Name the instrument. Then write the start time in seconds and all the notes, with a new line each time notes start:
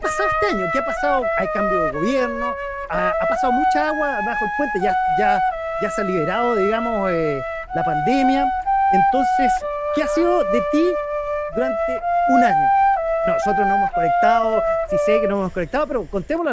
flute
0.01 D#5
0.49 E5
0.96 F#5
1.21 E5
1.43 D#5
1.92 C#5
2.90 D#5
3.12 E5
3.35 F#5
3.86 G#5
4.79 F#5
5.50 E5
7.67 F#5
8.64 G5
9.11 F#5
9.60 D5
11.51 E5
12.00 F5
12.48 G5
12.96 E5
13.42 G5
13.92 F5
14.39 E5
14.88 D5